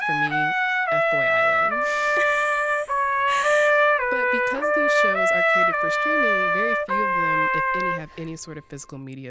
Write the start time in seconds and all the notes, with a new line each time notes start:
0.00 G#5
0.30 F#5
0.86 E5
1.70 D5
2.88 C#5
3.43 D5
3.98 B4
4.61 D5
5.15 E5
5.72 D5
6.89 C5